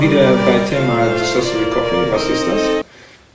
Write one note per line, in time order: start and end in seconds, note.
0.00 0.71 G3
0.00 0.71 G4
0.00 0.68 A#4
0.00 0.71 D5
0.68 1.42 A3
0.68 2.14 F4
0.68 1.75 C5
0.68 1.43 F5
1.42 2.13 A#3
1.42 2.14 D5
1.80 2.50 A#4
2.14 2.82 C4
2.14 2.82 D#4
2.14 2.82 D#5
2.50 2.82 A4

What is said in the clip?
wieder bei Thema Disaster Recovery. Was ist das?